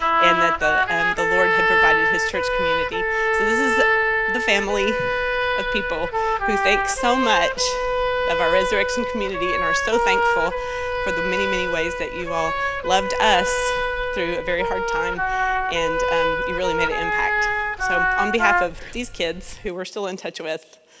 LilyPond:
\new Staff \with { instrumentName = "oboe" } { \time 4/4 \tempo 4 = 103 e'4 fis'8 gis'8 a'2 | b'4 a'2. | b'2~ b'8 a'8 g'4 | c''4 b'2. |
cis''4 ais'4 b'2~ | b'4 cis''4 b'2~ | b'4 ais'4 fis'4 b'4~ | b'8 ais'8 gis'4. fis'4 f'8 | }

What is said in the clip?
and that the, um, the Lord had provided his church community. So, this is the family of people who thank so much of our resurrection community and are so thankful for the many, many ways that you all loved us through a very hard time and um, you really made an impact. So, on behalf of these kids who we're still in touch with,